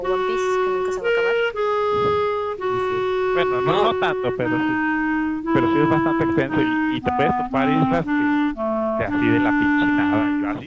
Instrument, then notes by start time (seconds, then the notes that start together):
clarinet
0.01 F#4
1.01 A#4
1.53 G#4
2.57 F#4
4.39 D#4
5.42 E4
6.46 D#4
7.00 B3
7.49 C4
8.03 D4
8.54 A3
9.07 D4